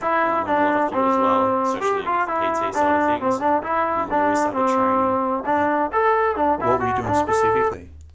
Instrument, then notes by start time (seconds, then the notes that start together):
trombone
0.01 E4
0.46 D4
0.92 C4
1.80 G4
2.05 F4
2.27 E4
2.74 D4
3.20 C4
3.39 D4
3.62 E4
4.10 D4
4.52 C4
5.45 D4
5.92 A4
6.36 D4
6.60 E4
6.80 F#4
7.07 D4
7.27 A4